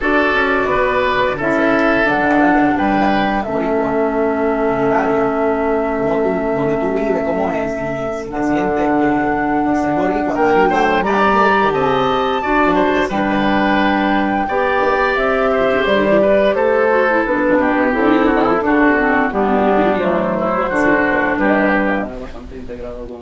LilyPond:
<<
  \new Staff \with { instrumentName = "flute" } { \time 4/4 \tempo 4 = 87 d''2 e''4 fis''4 | g''4 e''2.~ | e''1 | fis''2. g''4 |
ais''4 a''2 g''4~ | g''2 e''4 d''4 | c''4 b'4 a'2 | g'4 c''2 b'4 | }
  \new Staff \with { instrumentName = "oboe" } { \time 4/4 a'4 b'4 a'2 | b'4 a'2.~ | a'1~ | a'2. ais'8 c''8 |
d''4 dis''4 d''8 c''8 b'4~ | b'4 d''4. c''4 b'8 | a'4. g'4 fis'16 e'16 fis'4 | d'4. e'8 fis'4 g'4 | }
  \new Staff \with { instrumentName = "clarinet" } { \time 4/4 fis'2 e'4 d'4~ | d'4 cis'2.~ | cis'1 | d'1 |
g'2 fis'4 d'4~ | d'4 g'2.~ | g'8 fis'16 e'16 d'4 e'4 d'8 c'8 | b4 a4 d'2 | }
  \new Staff \with { instrumentName = "bassoon" } { \time 4/4 d'8 cis'8 b4 cis'4 d'4 | g4 a2.~ | a1 | d2 d'4 ais8 a8 |
g4 c'4 d'4 g4~ | g4 b4 c'4 g4 | a4 b4 c'4 d'4 | g4 fis4 d4 g4 | }
>>